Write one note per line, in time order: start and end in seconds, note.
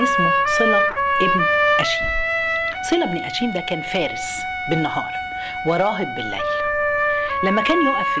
0.00 0.44 C#5
0.44 0.90 D5
0.95 1.38 C#5
1.38 1.81 D5
1.81 2.72 E5
2.73 6.37 F#5
6.37 7.28 D5
7.28 8.19 C#5